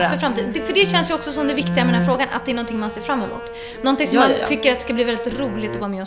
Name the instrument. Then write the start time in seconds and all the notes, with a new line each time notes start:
cello
0.00 F3
0.28 G3
0.52 A3
0.81 F3
1.07 A#3
1.33 A3
1.59 F3
2.14 A#3
3.75 A3
4.76 A#3
5.31 A#2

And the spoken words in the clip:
rädd för framtiden. För det känns ju också som det viktiga med den här frågan, att det är någonting man ser fram emot. Någonting som Ja, man ja, tycker att ska bli väldigt roligt att vara med och